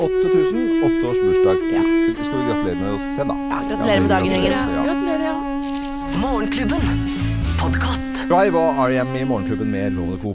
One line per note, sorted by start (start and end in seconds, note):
0.01 0.53 F#4
0.53 1.07 E4
1.07 1.60 F#4
1.60 2.14 E4
2.16 2.70 D4
2.70 7.57 C#4
7.59 10.26 C4